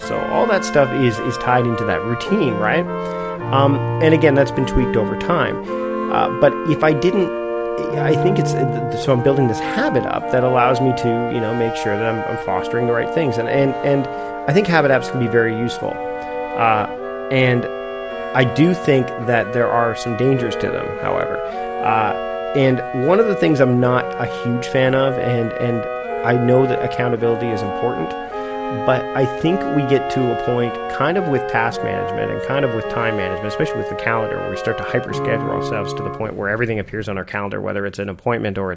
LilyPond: <<
  \new Staff \with { instrumentName = "flute" } { \time 4/4 \tempo 4 = 53 f''4 d''4 c''4 ais'4~ | ais'4 c''4 d''4 f''4 | g''4 f''4 g''4 f''4~ | f''4 fis''2 e''4~ |
e''4 dis''4. e''8 fis''8 e''8 | dis''4 cis''4 dis''4 f''4 | fis''4 gis''4 f''4 fis''4 | f''8 dis''2~ dis''8 cis''4 | }
  \new Staff \with { instrumentName = "clarinet" } { \time 4/4 c''4. ais'4 a'8 f'4 | g'4 f'2. | dis'4 ais'2.~ | ais'8. b'16 ais'4 b'4 cis''4~ |
cis''4 b'2 cis''4 | b'4 ais'4 b'2 | cis''4 dis''4 cis''4. c''8 | cis''2 c''4 gis'4 | }
  \new Staff \with { instrumentName = "trombone" } { \time 4/4 f'2~ f'8 dis'8 d'4~ | d'4 c'4 ais2~ | ais8 c'8 d'4 dis'4 d'4~ | d'4 e'4 d'4 g'4 |
fis'2 gis'4 fis'4~ | fis'2. gis'4 | cis'4 gis'2 fis'8 gis'8 | ais'4 gis'4. fis'8 f'4 | }
  \new Staff \with { instrumentName = "double bass" } { \time 4/4 a4 ais4 f4 ais,4 | g4 a4 ais4 d4 | dis4 ais4 dis'4 ais4 | gis4 fis4 b2 |
ais4 b4 ais8 gis8 ais4 | b4 fis4 b4 ais8 gis8 | ais4 c'4 cis'8 f'8 ais8 gis8 | fis4 gis2 cis4 | }
>>